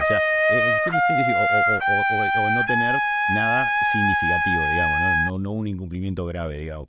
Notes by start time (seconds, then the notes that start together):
0.00 D#5
0.91 F5
1.80 G5
2.66 G#5